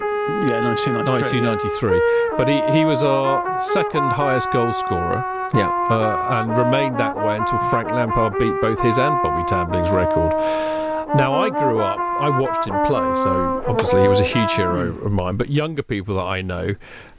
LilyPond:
\new Staff \with { instrumentName = "trombone" } { \time 4/4 \tempo 4 = 130 gis'1 | ais'4 dis'2 f'8 fis'8 | gis'8 f'8 fis'2. | f'4 fis'4 dis'4 cis'8 dis'8 |
f'4 dis'8 f'8 g'4 f'4~ | f'4 dis'2. | d'8 c'8 d'8 e'8 f'4 e'8 d'8 | c'4. b16 a16 b4 e'4 | }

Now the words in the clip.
Yeah, 1993. 1993. But he, he was our second highest goal scorer. Yeah. Uh, and remained that way until Frank Lampard beat both his and Bobby Tambling's record. Now, I grew up, I watched him play, so obviously he was a huge hero of mine. But younger people that I know